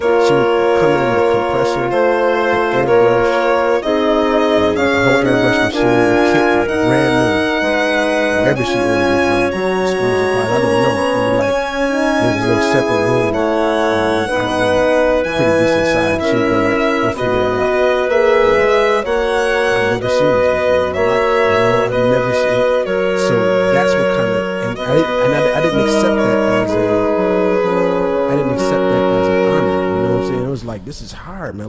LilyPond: <<
  \new Staff \with { instrumentName = "violin" } { \time 4/4 \tempo 4 = 63 cis''2 c''4 cis''4 | dis''4 f''8 fis''8 gis''4 fis''4~ | fis''4 gis''4 ais''2 | gis''2 fis''2 |
gis''4 e''4 dis''4 e''4 | fis''4 dis''4 e''4 dis''4 | cis''2 dis''4. cis''8 | b'2 ais'2 | }
  \new Staff \with { instrumentName = "clarinet" } { \time 4/4 ais'2 c''4 ais'4 | gis'2 ais'2 | b'4 cis''2.~ | cis''4 gis'4 cis''4 b'4~ |
b'4 ais'4 b'2 | cis''4 b'4 cis''4 b'4 | ais'2 b'4 ais'4 | gis'2 fis'2 | }
  \new Staff \with { instrumentName = "horn" } { \time 4/4 f'1 | dis'4 cis'8 dis'8 f'4 dis'4~ | dis'4 f'4 fis'4 cis'4~ | cis'8 dis'8 e'2 dis'4 |
e'2 fis'4 gis'4 | fis'1~ | fis'2. dis'4~ | dis'4 cis'2. | }
  \new Staff \with { instrumentName = "bassoon" } { \time 4/4 ais2 a4 ais4 | c'4 cis'4 d'4 dis'4 | gis4 cis'4 fis8 gis8 ais8 b8 | cis'4. b8 a4 b4 |
e4 cis'4 b4 ais8 gis8 | ais4 b4 ais4 b4 | fis2 b4 g4 | gis8 fis8 f8 cis8 fis2 | }
>>